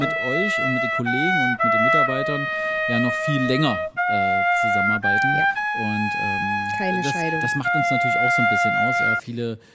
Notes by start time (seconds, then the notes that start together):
0.00 E5
1.05 F#5
1.59 E5
2.07 D#5
3.96 F5
5.02 G5
5.54 G#5
7.63 F5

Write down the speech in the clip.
mit euch und mit den Kollegen und mit den Mitarbeitern ja noch viel länger äh, zusammenarbeiten. Ja. Und ähm, Keine das, Scheidung. Das macht uns natürlich auch so ein bisschen aus. Ja, viele